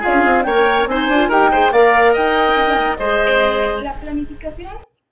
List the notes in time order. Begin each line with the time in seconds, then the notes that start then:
0.00 C#4 F4 G#4 F5
0.24 C4
0.43 A#3 A#4 C#5 G5
0.86 C4 D#4 C5 G#5
1.09 D4 F4
1.28 D#4 G4 A#4 G5
1.51 G#4 C5
1.72 A#3 A#4 D5 F5
2.12 D#4 D#5 G5
2.96 G#3 G#4 C5 D#5